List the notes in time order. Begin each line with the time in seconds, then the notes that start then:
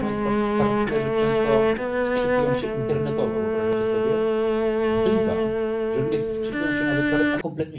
0.00 G#3
0.89 A3
1.77 B3
2.61 A3
6.52 D4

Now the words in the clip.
Państwa, partnerzy często skrzykują się internetowo. Wyobrażacie sobie? Bywa, że ludzie skrzykują się na wyprawę, a kompletnie